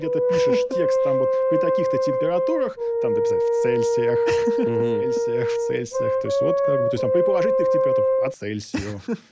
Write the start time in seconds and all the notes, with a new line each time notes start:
0.00 B4
0.69 C5
2.77 A#4
5.90 C5
6.24 C#5
6.95 C5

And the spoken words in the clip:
где-то пишешь текст, там вот при таких-то температурах, там дописать в Цельсиях, в Цельсиях, в Цельсиях. То есть вот как бы, то есть там при положительных температурах по Цельсию.